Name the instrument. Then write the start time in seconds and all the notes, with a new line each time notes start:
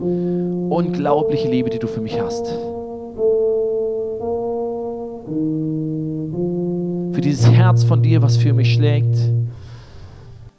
tuba
0.00 F3
1.05 A3
2.10 A#3
3.16 A3
4.20 A#3
5.26 D#3
6.32 F3
7.38 A#2